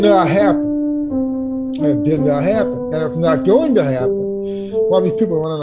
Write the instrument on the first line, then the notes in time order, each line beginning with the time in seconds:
tuba
0.00 E4
0.37 D4
1.10 C4
1.78 D4
2.17 C4
2.53 B3
3.24 C4
3.99 G3
4.71 A3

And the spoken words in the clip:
not happen. It did not happen. And it's not going to happen. While these people running